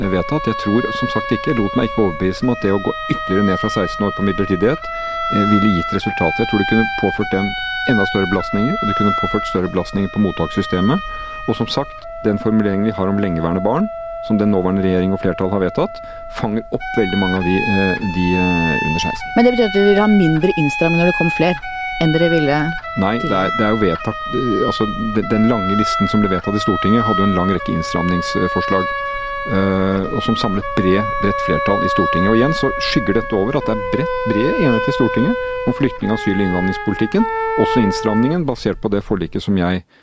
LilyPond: \new Staff \with { instrumentName = "oboe" } { \time 4/4 \tempo 4 = 50 cis''2 dis''2 | e''4 g''4 fis''4 e''4 | dis''2 e''2~ | e''2 fis''8 gis''8 a''4 |
fis''4 gis''4 fis''4 e''4 | dis''4 e''4 dis''4 cis''4~ | cis''4 dis''8 cis''2~ cis''8 | b'2 gis'4 a'4 | }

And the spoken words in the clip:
vedtatt. Jeg tror som sagt ikke, lot meg ikke overbevise om at det å gå ytterligere ned fra 16 år på midlertidighet ville gitt resultater. Jeg tror det kunne påført dem enda større belastninger, det kunne påført større belastninger på mottakssystemet. Og som sagt, den formuleringen vi har om lengeværende barn, som den nåværende regjering og flertall har vedtatt, fanger opp veldig mange av de, eh, de eh, under 16. Men det betyr at dere vil ha mindre innstramming når det kom flere, enn dere ville Nei, det er, det er jo vedtak Altså, den lange listen som ble vedtatt i Stortinget, hadde jo en lang rekke innstramningsforslag. Og som samlet bred, bredt flertall i Stortinget. Og igjen så skygger dette over at det er bredt, bred enighet i Stortinget om flyktning-, asyl- og innvandringspolitikken. Også innstramningen, basert på det forliket som jeg